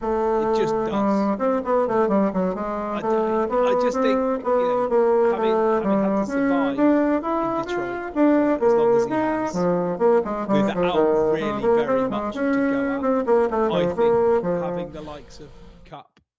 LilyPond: \new Staff \with { instrumentName = "bassoon" } { \time 4/4 \tempo 4 = 129 a2 g4 c'8 b8 | a8 g8 fis8 gis4 a4 b8~ | b8 c'4 b4 ais4 a8~ | a8 g4 cis'4 d'4 e'8~ |
e'8 f'4 d'4 ais4 dis'8~ | dis'8 f4 ais8 gis8 g8 f8 dis8~ | dis8 gis8 ais8 c'8 gis8 cis'4. | c'8 ais8 a8 f8 ais4 f4 | }